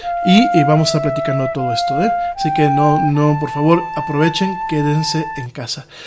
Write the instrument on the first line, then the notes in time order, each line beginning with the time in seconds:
flute
0.00 F5
0.77 E5
1.55 F5
2.34 G5
3.13 A5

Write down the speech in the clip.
y, vamos a estar platicando de todo esto. ¿eh? Así que no, no, por favor, aprovechen, quédense en casa.